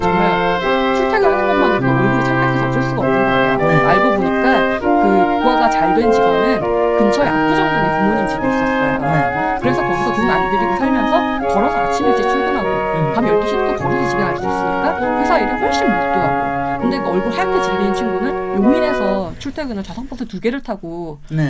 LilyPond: <<
  \new Staff \with { instrumentName = "flute" } { \time 4/4 \tempo 4 = 100 f''4 e''4 d''4 c''4~ | c''4 e''4 d''4 dis''4 | f''4 g''4 f''8 dis''8 d''4 | g''2 gis''4 f''8 fis''8 |
gis''4 ais''4 gis''4 f''4 | fis''4 dis''2 cis''4 | fis''2 f''2 | cis''2. dis''4 | }
  \new Staff \with { instrumentName = "oboe" } { \time 4/4 c''2 b'4 g'4~ | g'4 c''4 d''4 c''4 | ais'2 c''4 ais'4~ | ais'2 c''4 gis'4 |
cis''2 dis''4 cis''4~ | cis''2 c''4 gis'4 | ais'4 gis'2. | ais'2. b'4 | }
  \new Staff \with { instrumentName = "saxophone" } { \time 4/4 a'4 g'4. f'8 e'4~ | e'4 g'2. | f'4 dis'4 c'4 f'4 | dis'2. cis'8 dis'8 |
f'4 fis'8 f'8 dis'4 gis'4 | fis'4 ais'4 gis'8 fis'8 f'4 | cis'4 dis'4 cis'2~ | cis'4 fis'2. | }
  \new Staff \with { instrumentName = "tuba" } { \time 4/4 f4 c'4 g4 c4~ | c4 c'4 b4 c'4 | d'4 dis'4 a4 ais4 | dis4 dis'8 cis'8 c'4 cis'4 |
cis4 fis4 c'4 cis'4 | ais4 fis4 gis4 cis4 | fis4 b4 cis'4 cis4 | fis2. b4 | }
>>